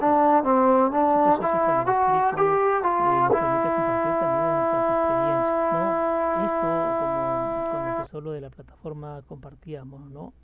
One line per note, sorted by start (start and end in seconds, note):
0.00 0.43 D4
0.43 0.90 C4
0.91 1.39 D4
1.42 1.86 E4
1.86 2.34 F#4
2.36 2.83 G4
2.83 3.30 F4
3.32 8.06 E4